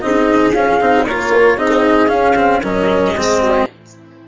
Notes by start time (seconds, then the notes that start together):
0.00 C4 D#4 G#4 D#5
0.53 C#4 F5
0.80 C4 D#4
1.06 A#3 F4 A#4 C#5
1.56 C4 D#4 G#4 D#5
2.07 C#4 F5
2.35 C4
2.62 F#3 C#4 A#4 D#5
3.14 G#3 C4 G#4
3.40 F#4